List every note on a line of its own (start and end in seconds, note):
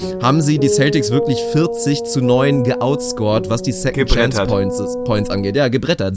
0.00 0.54 F#3
0.56 1.10 G#3
1.10 2.20 A#3
2.20 3.31 B3
3.32 4.43 F#3
4.44 5.55 B3